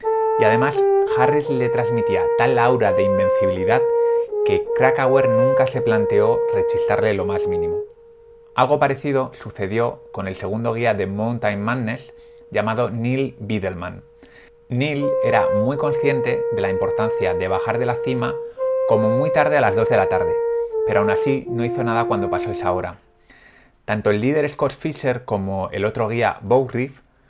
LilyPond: \new Staff \with { instrumentName = "horn" } { \time 4/4 \tempo 4 = 84 a'4 g'8 a'8 ais'2 | c''4 ais'4 gis'8 ais'8 c''4 | ais'2 gis'4 ais'4~ | ais'1~ |
ais'1~ | ais'4 c''4 ais'2~ | ais'2 c''4. ais'8~ | ais'4 a'4 f'2 | }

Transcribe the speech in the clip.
Y además, Harris le transmitía tal aura de invencibilidad que Krakauer nunca se planteó rechistarle lo más mínimo. Algo parecido sucedió con el segundo guía de Mountain Madness llamado Neil Bidelman. Neil era muy consciente de la importancia de bajar de la cima como muy tarde a las 2 de la tarde, pero aún así no hizo nada cuando pasó esa hora. Tanto el líder Scott Fisher como el otro guía Bow Reef